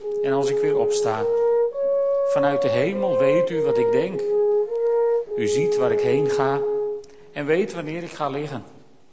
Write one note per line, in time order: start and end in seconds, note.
0.00 1.16 G#4
1.16 1.72 A#4
1.72 2.89 C#5
2.92 3.50 C5
3.50 4.09 A#4
4.10 4.67 G#4
4.67 5.26 A#4
5.27 7.04 G#4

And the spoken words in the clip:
en als ik weer opsta. Vanuit de hemel weet u wat ik denk. U ziet waar ik heen ga en weet wanneer ik ga liggen.